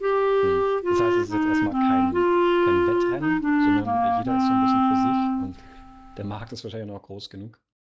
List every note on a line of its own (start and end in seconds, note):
0.00 0.82 G4
0.82 1.25 F4
1.27 1.69 D#4
1.69 2.12 C4
2.12 3.18 F4
3.18 3.39 D#4
3.40 3.82 D4
3.82 4.23 A#3
4.23 5.50 C4